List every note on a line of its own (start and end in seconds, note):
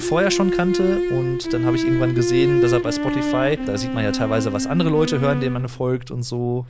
0.00 1.41 F4
1.44 2.14 E4
2.14 2.83 F4
2.83 3.54 D4
3.56 4.94 C4
4.94 5.65 B3